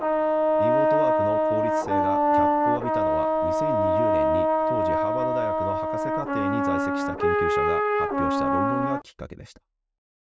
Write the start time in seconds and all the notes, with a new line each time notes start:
0.00 D#4
1.88 D4
2.81 D#4
6.26 C#4
7.19 G#4
8.10 C#4